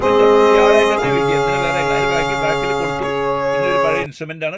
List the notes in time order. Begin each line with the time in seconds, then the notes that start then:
0.00 G#3 C4 G#4 D#5
0.97 C#3 C#4 F5
3.03 C#5